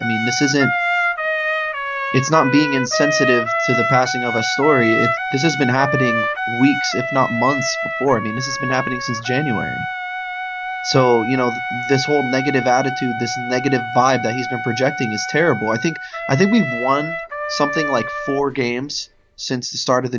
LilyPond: \new Staff \with { instrumentName = "trumpet" } { \time 4/4 \tempo 4 = 104 fis''4 f''4 dis''4 cis''4 | b'4 dis''4 e''4 fis''4 | e''4 fis''4 d''4 fis''4 | e''2 cis''2 |
fis''1~ | fis''1~ | fis''1 | e''2 d''2 | }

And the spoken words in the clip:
I mean, this isn't it's not being insensitive to the passing of Astori. It this has been happening weeks, if not months before. I mean, this has been happening since January. So, you know, th- this whole negative attitude, this negative vibe that he's been projecting is terrible. I think I think we've won something like 4 games since the start of the